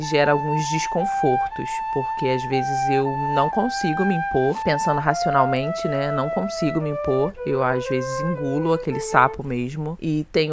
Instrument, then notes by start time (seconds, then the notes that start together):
flute
0.00 A5
0.98 G5
1.49 A5
2.51 G5
3.03 A5
3.51 G5
4.53 A5
5.05 F5
5.55 E5
6.80 D5
7.36 B4
7.84 C5
8.34 B4
8.89 A4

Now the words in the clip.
gera alguns desconfortos, porque às vezes eu não consigo me impor, pensando racionalmente, né? Não consigo me impor. Eu às vezes engulo aquele sapo mesmo. E tem